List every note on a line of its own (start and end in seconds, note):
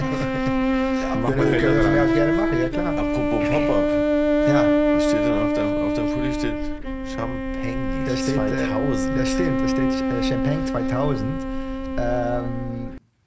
0.00 1.33 C4
1.38 2.71 E4
2.71 6.80 D4
6.83 12.97 C4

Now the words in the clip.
Ja, Machen wir Können wir von mir aus gerne machen, ja klar. Apropos Pop-Up. Ja, Was steht denn auf deinem, auf deinem Pulli? Steht Champagne da steht, 2000. Äh, das stimmt, da steht äh, Champagne 2000. Ähm,